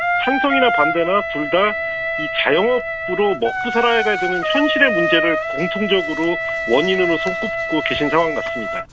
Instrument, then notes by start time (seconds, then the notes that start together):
trumpet
0.00 F5
0.22 G5
0.48 F5
0.95 E5
3.44 F#5
4.42 D#5
5.40 E5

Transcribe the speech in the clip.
찬성이나 반대나 둘 다 이 자영업으로 먹고 살아야 되는 현실의 문제를 공통적으로 원인으로 손꼽고 계신 상황 같습니다.